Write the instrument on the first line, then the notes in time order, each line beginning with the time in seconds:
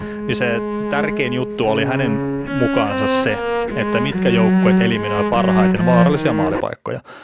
cello
0.00 G#3
1.64 C#3
2.47 C#4
2.88 C4
3.27 A#3
3.70 G#3
4.13 F#3
4.91 G#3
5.35 F#3
5.77 F3
6.12 D#3